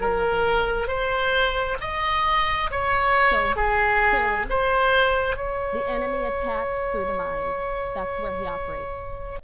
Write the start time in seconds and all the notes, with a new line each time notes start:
0.00 A#4
0.87 C5
1.81 D#5
2.70 C#5
3.55 G#4
4.49 C5
5.36 C#5